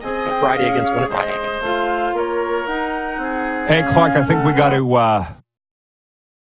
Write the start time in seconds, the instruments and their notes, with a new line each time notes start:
0.00 bassoon C4, clarinet G#4, oboe D#5, flute G#5
0.29 flute G5
0.53 bassoon C#4, flute F5
0.83 oboe C#5
1.08 bassoon G#3, oboe C5, flute D#5
1.60 bassoon A3, clarinet F4, flute F5
2.12 bassoon A#3, oboe A#4, flute C#5
2.66 bassoon D#4, clarinet D#4, flute F#5
3.17 bassoon C4, oboe G#4
3.73 bassoon C#4, clarinet C#4, flute F5
4.26 bassoon A3, oboe A4, flute F#5
4.54 bassoon G#3, oboe B4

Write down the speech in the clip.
Friday against Winnipeg. Hey, Clark, I think we got to uh,